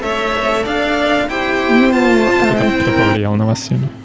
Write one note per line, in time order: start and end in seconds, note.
0.00 0.65 A3
0.00 1.26 A4
0.00 0.63 C#5
0.00 0.65 E5
0.63 1.28 D4
0.63 1.26 D5
0.63 1.29 F5
1.28 1.91 E4
1.28 1.92 G4
1.28 2.85 C5
1.28 1.92 G5
1.92 2.55 F4
1.92 2.55 A5
2.55 3.17 C4
2.55 3.17 E4
2.55 3.17 G5
2.85 3.16 A#4